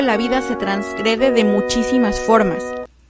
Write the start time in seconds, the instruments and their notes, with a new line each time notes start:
0.00 tuba A#3, trombone C#4, horn F#4, trumpet F#5
0.59 trumpet E5
1.16 trombone B3, tuba B3, trumpet D#5